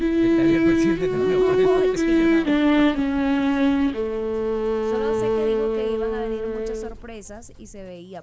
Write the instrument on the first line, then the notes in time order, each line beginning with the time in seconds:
viola
0.00 E4
0.97 F#4
1.96 E4
2.45 D4
2.94 C#4
3.93 A3